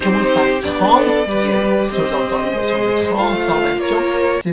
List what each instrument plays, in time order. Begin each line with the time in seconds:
0.00 cello C4, viola D#4, violin G4 C5
0.63 cello B3, viola D4, violin D5
0.96 violin A4
1.25 cello G3, viola G4, violin B4
1.89 cello C4, violin C5 D#5
2.52 cello G#3, viola G#4
3.15 cello A3, viola F4, violin F5
3.76 cello A#3, violin A#4 C#5